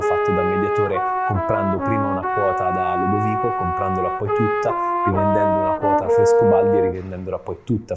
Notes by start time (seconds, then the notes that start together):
0.00 G#4
0.92 F#4
1.34 E4
1.78 C#4
2.22 F#4
4.28 G#4
4.68 F4
5.15 D#4
5.80 D4
6.04 A#3